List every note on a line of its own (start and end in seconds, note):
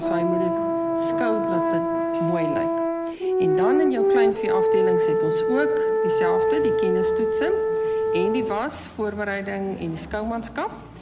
0.00 3.16 E4
3.19 3.95 F#4
3.95 4.34 G4
4.34 8.66 A4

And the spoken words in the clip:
So hy moet dit skou dat dit mooi lyk. En dan in jou kleinvee afdelings het ons ook dieselfde, die kennistoetsing en die was voorbereiding en die skoumanskap.